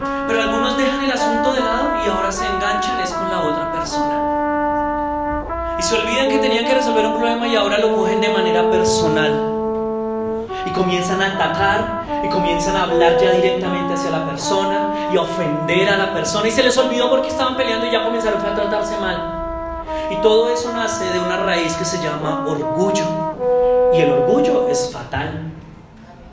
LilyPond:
\new Staff \with { instrumentName = "trombone" } { \time 4/4 \tempo 4 = 77 cis'4. d'8 e'4 fis'4 | e'4 d'2 e'4 | a8 d'4 cis'8 a2~ | a4. fis'4 e'4 d'8~ |
d'8 b4 cis'4 d'4 e'8~ | e'4. dis'4 e'4.~ | e'4. dis'4 e'4.~ | e'8 cis'8 dis'4 b2 | }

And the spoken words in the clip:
Pero algunos dejan el asunto de lado y ahora se enganchan es con la otra persona. Y se olvidan que tenían que resolver un problema y ahora lo cogen de manera personal. Y comienzan a atacar y comienzan a hablar ya directamente hacia la persona y a ofender a la persona. Y se les olvidó porque estaban peleando y ya comenzaron a tratarse mal. Y todo eso nace de una raíz que se llama orgullo. Y el orgullo es fatal.